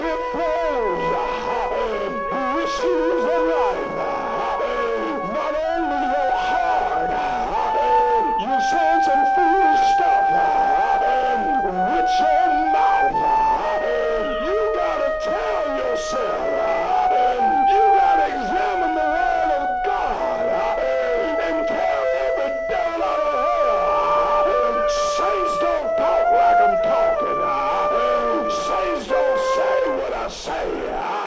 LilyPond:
\new Staff \with { instrumentName = "flute" } { \time 4/4 \tempo 4 = 64 b'2 cis''4 b'4 | cis''2 fis''2 | a''4 g''2.~ | g''8 fis''4 g''8 a''8 dis''4.~ |
dis''4. e''8 fis''8 g''4 fis''8~ | fis''4. e''2~ e''8~ | e''8 d''2. e''8 | f''8 e''8 d''2 c''4 | }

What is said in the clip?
it flows the issues of life. Not only your heart, you saying some foolish stuff with your mouth. You gotta tell yourself, you gotta examine the word of God and tell every devil out of hell. Saints don't talk like I'm talking. Saints don't say what I say.